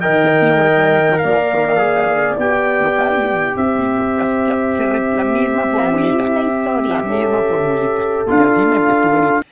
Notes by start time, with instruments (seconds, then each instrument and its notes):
0.00 tuba D#3, trombone A#4, horn D#5, trumpet G5
1.17 tuba A#3, horn D5, trumpet F5
1.77 trombone G#4
2.37 tuba B3, trombone G4, trumpet G5
3.56 tuba C4, horn C5, trumpet E5
7.06 tuba C#4, horn A4
8.27 tuba D4, trombone F4, trumpet F5